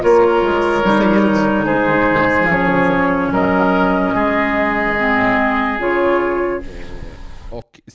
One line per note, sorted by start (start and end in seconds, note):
0.00 0.42 A#3
0.00 0.82 F4
0.00 1.65 A#4
0.00 1.66 C#5
0.42 0.83 G#3
0.83 1.65 G3
0.83 2.48 D#4
1.65 2.47 G#3
1.65 3.29 G#4
1.65 2.48 C5
2.48 3.31 F3
2.48 4.95 C#4
2.48 3.32 C#5
3.31 4.13 F#3
3.31 4.14 A#4
3.31 5.79 D#5
4.14 5.78 G#3
4.14 6.60 G#4
4.96 5.78 C4
5.78 6.61 C#3
5.78 6.61 F4
5.78 6.62 C#5